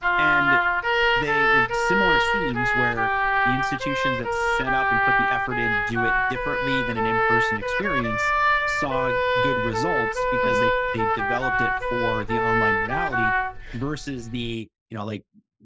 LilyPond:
\new Staff \with { instrumentName = "oboe" } { \time 4/4 \tempo 4 = 142 f'2 ais'4 a'4 | ais'2 gis'4 g'4~ | g'4 c''4 ais'4 g'4~ | g'4 gis'4 fis'4 b'4~ |
b'8 a'4. b'8 cis''8 d''4~ | d''4 b'2 a'4 | b'2 a'8 g'8 fis'4 | b'4 a'4. g'8 fis'4 | }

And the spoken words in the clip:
And they, similar themes where the institutions that set up and put the effort in do it differently than an in-person experience saw good results because Mhm. they they developed it for the online modality versus the you know like